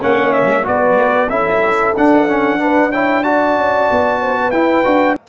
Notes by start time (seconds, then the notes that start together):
0.00 A#3 C#4 C#5 F#5
0.32 E5
0.63 B3 F#4 B4 D5
1.29 C#4 E4 A4 E5
1.96 D4 F#5
2.28 C#4
2.58 D4 B4
2.91 E4 C#5 G5
3.23 F#4 D5 A5
3.56 C#4
3.90 B3
4.20 C5
4.39 B4
4.51 E4 G5
4.84 D4 F#4